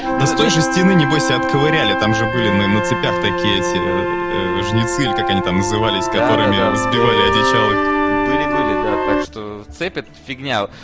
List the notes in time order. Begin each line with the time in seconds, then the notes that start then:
0.00 C4 E4 C5 G5
2.30 F3 F4 A5
4.62 F4
5.03 G5
5.40 A5
5.80 E4
6.17 D4 D5
6.56 C4
6.91 A#3 G4 A#5
7.32 C4
7.69 D4 A5
8.48 F#4
8.86 D#4 C5
9.05 D4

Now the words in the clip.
Да с той же стены, небось, и отковыряли. Там же были на, цепях такие эти э, э, жнецы, или как они там назывались, которыми сбивали были. одичалых. Были-были, да, так что цепь это фигня.